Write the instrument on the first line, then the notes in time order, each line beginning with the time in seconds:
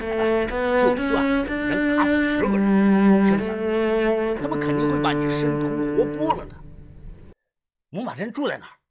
cello
0.00 A3
0.50 B3
0.97 C#4
1.47 D4
2.44 G3
3.39 A3
4.39 D3